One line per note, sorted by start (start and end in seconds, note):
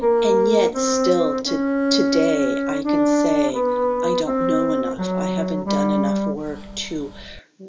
0.00 0.71 A#3
0.73 1.43 C4
1.44 2.83 C#4
2.83 3.53 D4
3.53 4.23 B3
4.25 4.95 C4
4.97 5.64 F#3
5.64 6.35 G3